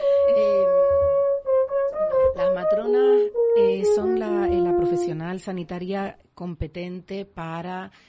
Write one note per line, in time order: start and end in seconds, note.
0.00 1.42 C#5
1.45 1.68 C5
1.68 1.92 C#5
1.92 2.11 D#5
2.11 2.34 C5
2.35 2.59 C#5
2.59 2.83 D#5
2.83 3.31 G#4
3.34 3.79 A#4
3.79 4.01 G#4
4.01 4.24 F#4
4.25 5.19 F4